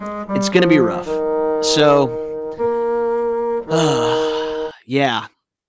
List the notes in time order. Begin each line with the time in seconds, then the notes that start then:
0.00 G#3
0.27 G3
0.52 F3
1.04 D#3
2.57 A#3
3.66 D#3